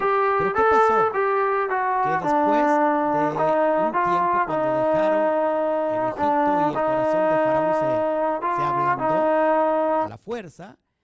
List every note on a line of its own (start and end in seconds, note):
0.00 0.55 G4
0.55 1.11 A4
1.13 1.69 G4
1.69 2.23 F#4
2.23 3.35 D4
3.38 3.93 D#4
3.93 4.47 F4
4.47 6.16 D#4
6.17 6.73 D4
6.74 8.41 D#4
8.41 8.97 F4
8.98 10.08 D#4